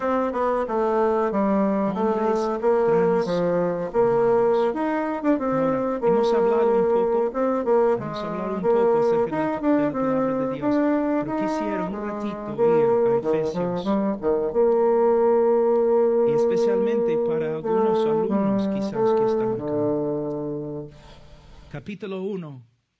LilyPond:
\new Staff \with { instrumentName = "bassoon" } { \time 4/4 \tempo 4 = 92 c'8 b8 a4 g4 a4 | ais4 f4 ais4~ ais16 dis'8. | d'16 c'4 ais2 c'8 ais16~ | ais16 gis4 ais4 dis'8 d'8 c'8.~ |
c'16 d'4 dis'4 gis4 ais8.~ | ais16 dis8 f8 g8 dis8 ais4.~ ais16~ | ais2. a4 | g4 a4 d2 | }